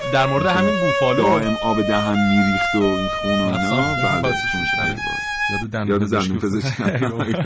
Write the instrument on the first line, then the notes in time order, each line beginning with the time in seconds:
violin
0.00 C#5
1.42 D#5
2.13 F5
2.80 D#5
3.54 F5
4.23 G5
4.97 G#5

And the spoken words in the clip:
در مورد همین بوفالو. دائم آب دهن میریخت و این خون و اینا. بله بابا. یاد دندون افتاد.